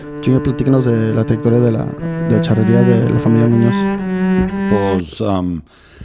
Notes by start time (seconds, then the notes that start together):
0.00 D3
2.00 E3
2.52 F#3
3.01 D3
3.50 G3
3.99 F#3
4.49 G3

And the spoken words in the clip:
Junior, platícanos de la trayectoria de la de charrería de la familia Muñoz. Pues um,